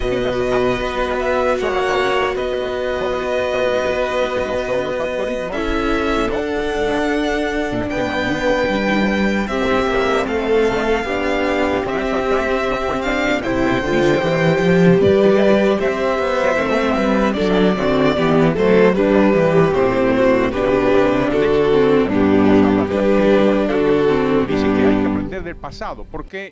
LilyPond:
<<
  \new Staff \with { instrumentName = "violin" } { \time 4/4 \tempo 4 = 76 dis''4. e''8 fis''4 dis''4~ | dis''2. e''4 | fis''2 g''2 | e''4 f''2 e''4~ |
e''8 f''8 g''2 d''4 | e''2 d''4. c''8 | b'4 c''4 b'4 a'4 | g'4 b'4 a'4 g'4 | }
  \new Staff \with { instrumentName = "violin" } { \time 4/4 b'2 cis''4 b'4~ | b'2. a'4~ | a'2 b'2 | g'4 a'4 g'2~ |
g'4 c''2 b'4 | c''4. b'8 a'8 fis'8 g'8 a'8 | d'8 g'4 fis'8 g'4 fis'4 | d'4 g'4 fis'4 d'4 | }
  \new Staff \with { instrumentName = "viola" } { \time 4/4 fis'1~ | fis'2. e'4 | d'1 | c'2 d'4 c'4~ |
c'8 d'8 e'8 f'8 g'2~ | g'4 c'4 d'8 c'8 b8 a8 | g4 c'4 d'4. c'8 | b4 d'4. c'8 b4 | }
  \new Staff \with { instrumentName = "cello" } { \time 4/4 b,4 b4 ais4 b4~ | b2. cis'4 | d'2 b4 g4 | c'8 ais8 a4 b4 c'4~ |
c'4 c8 d8 e8 f8 g4 | c'8 b8 a8 g8 fis8 d8 e8 fis8 | g8 e8 a,4 b,8 c8 d4 | g,4 g4 d4 g,4 | }
>>